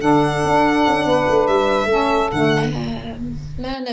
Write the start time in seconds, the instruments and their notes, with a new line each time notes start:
0.00 tuba D3, saxophone D4 A4, violin F#5
0.44 tuba D4
0.87 tuba C#4
1.05 tuba B3, saxophone B4
1.28 tuba A3
1.46 tuba G3, violin E5
1.85 tuba A3, saxophone C#4 A4
2.31 tuba D3, saxophone A3, violin F#5